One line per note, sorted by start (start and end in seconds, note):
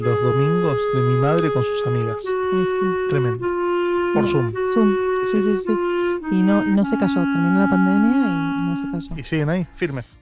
0.00 2.23 G#4
2.23 3.36 F#4
3.39 4.52 F4
4.52 5.63 F#4
5.63 6.20 F4
6.20 6.76 D#4
6.79 9.06 C#4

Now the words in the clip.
los domingos de mi madre con sus amigas. Ay, sí. Tremendo. Sí, Por Zoom. Zoom, Sí, sí, sí, sí. Y no, y no se cayó, terminó la pandemia y no se cayó. Y siguen ahí, firmes.